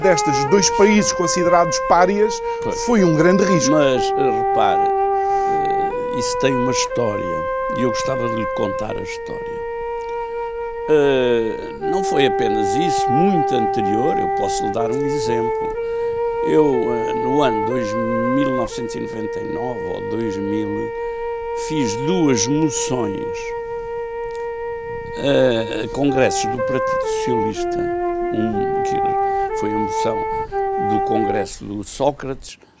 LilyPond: \new Staff \with { instrumentName = "flute" } { \time 4/4 \tempo 4 = 61 gis'8 ais'8 c''4 ais'4 c''4 | g'2 b'4 c''4~ | c''4 ais'2. | g'2. a'4 |
ais'4 a'4 c''4 ais'4~ | ais'1~ | ais'2~ ais'8 g'8 c''8 a'8 | f'4 g'4 a'4 g'4 | }